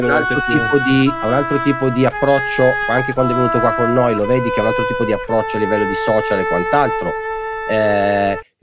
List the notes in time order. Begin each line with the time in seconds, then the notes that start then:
0.00 F#4
1.05 E4
2.11 G#4
3.15 E4
4.22 B4
5.27 A4